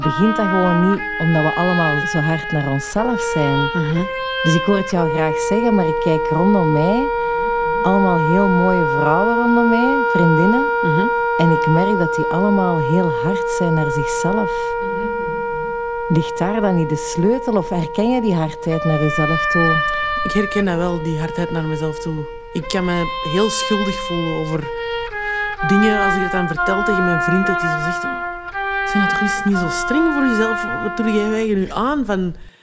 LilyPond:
\new Staff \with { instrumentName = "oboe" } { \time 4/4 \tempo 4 = 61 dis'4 gis'2 ais'4 | c''4 ais'2.~ | ais'1~ | ais'1~ |
ais'2. d''4~ | d''4 ais'2 c''4~ | c''4 ais'8 gis'8 g'4 f'4~ | f'4 g'4 f'2 | }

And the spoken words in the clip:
begint dat gewoon niet omdat we allemaal zo hard naar onszelf zijn. Mhm. Dus ik hoor het jou graag zeggen, maar ik kijk rondom mij. Allemaal heel mooie vrouwen rondom mij, vriendinnen. Mhm. En ik merk dat die allemaal heel hard zijn naar zichzelf. Ligt daar dan niet de sleutel? Of herken je die hardheid naar jezelf toe? Ik herken dat wel, die hardheid naar mezelf toe. Ik kan me heel schuldig voelen over dingen, als ik dat dan vertel tegen mijn vriend, dat hij zo zegt... Oh, zijn dat toch niet zo streng voor jezelf? Wat doe jij nu aan van